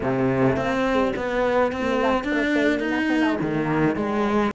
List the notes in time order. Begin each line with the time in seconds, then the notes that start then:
0.01 C3
0.56 C4
1.16 B3
1.71 C4
2.24 D4
2.79 D#4
3.41 D#3
3.96 G#3